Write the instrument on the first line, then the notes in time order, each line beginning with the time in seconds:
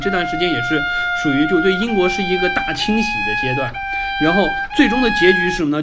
oboe
0.00 F5
1.86 G5
2.77 G#5
3.73 G5
4.70 G#5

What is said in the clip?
这段时间也是属于就对英国是一个大清洗的阶段。然后最终的结局是什么呢？